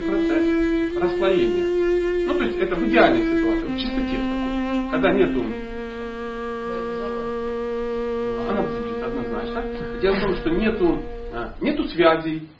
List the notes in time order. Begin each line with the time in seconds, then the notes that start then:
0.00 E4
0.90 F4
2.75 E4
3.65 C4
5.48 A#3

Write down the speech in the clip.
процесс расслоения. Ну, то есть это в идеальной ситуации, в чистоте такой. Когда нету... Она будет однозначно. Дело в том, что нету, нету связей,